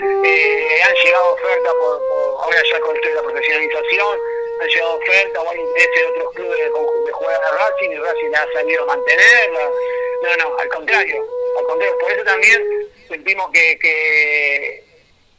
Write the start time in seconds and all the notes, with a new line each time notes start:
0.00 G4
0.40 G#4
0.61 A#4
0.82 C5
1.38 B4
1.97 C5
2.43 A#4
5.53 B4
6.34 A#4
7.14 C#5
7.97 A#4
8.37 B4
10.87 G4
11.09 A4
11.27 B4
12.26 A4
12.48 G#4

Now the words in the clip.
eh, han llegado ofertas por, ahora ya con esto de la profesionalización, han llegado ofertas o hay interés de otros clubes de, de jugar a Racing y Racing la ha sabido mantenerla, no, no, al contrario, al contrario, por eso también sentimos que, que